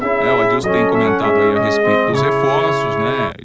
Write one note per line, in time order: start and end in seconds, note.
0.00 0.61 C#4
0.00 0.63 E4
0.00 0.62 G#4
0.00 0.60 E5
0.62 1.22 F#3
0.62 1.82 C#4
0.62 1.22 A4
0.62 0.92 D#5
0.94 1.05 E5
1.05 1.20 F#5
1.22 2.10 G#3
1.22 3.32 G#4
1.22 1.53 E5
1.54 2.14 D#5
1.82 2.12 C4
2.10 3.30 C#3
2.10 3.32 E4
2.10 3.32 C#5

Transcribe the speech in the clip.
É, o Adilson tem comentado aí a respeito dos reforços, né?